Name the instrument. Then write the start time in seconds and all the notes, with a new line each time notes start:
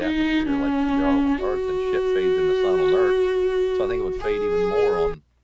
viola
0.00 D#4
0.46 C#4
1.38 F#4
4.20 G#4